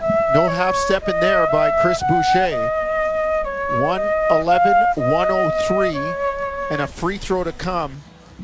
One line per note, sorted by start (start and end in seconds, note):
0.00 0.47 E5
0.47 0.97 C#5
1.01 1.48 D#5
1.48 1.97 E5
1.98 2.48 F#5
2.49 3.44 D#5
3.44 3.94 C#5
3.94 4.43 D#5
4.46 4.95 F5
4.96 5.92 D#5
5.92 6.92 C#5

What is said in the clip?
no half step in there by Chris Boucher. 111 103 and a free throw to come.